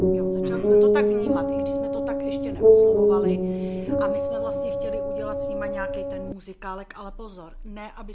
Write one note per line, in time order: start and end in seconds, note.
0.00 0.62 F#3
0.62 1.25 G#3
1.25 2.55 C#4
2.61 2.93 A3
2.93 3.23 G#3
3.23 3.87 F#3
3.87 6.32 C#4